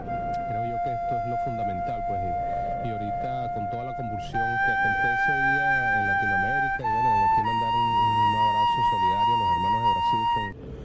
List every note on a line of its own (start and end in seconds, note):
0.00 4.32 F5
4.32 6.79 G5
6.82 7.43 A5
7.43 10.52 A#5